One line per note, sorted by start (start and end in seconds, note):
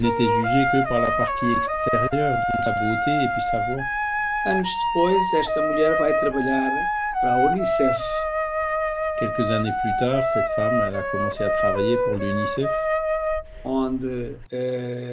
0.02 0.43 A#4
0.43 0.85 F5
0.85 1.26 D#5
1.26 1.67 C#5
1.67 2.09 D#5
2.10 3.77 F5
3.77 4.61 G#5
4.63 5.46 A#5
5.46 6.30 D#5
6.30 7.13 G#5
7.13 7.55 F#5
7.57 7.98 E5
7.98 9.64 D#5
9.64 10.06 F#5
10.09 10.48 E5
10.48 10.90 D#5
10.92 11.34 C#5
11.35 11.74 D#5
11.74 12.16 B4
12.18 12.60 C#5
12.60 13.44 D#5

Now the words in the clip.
n'était jugée que par la partie extérieure, donc sa beauté et puis sa voix. Anos depois, esta mulher vai trabalhar para a Unicef. Quelques années plus tard, cette femme, elle a commencé à travailler pour l'UNICEF. Onde uh,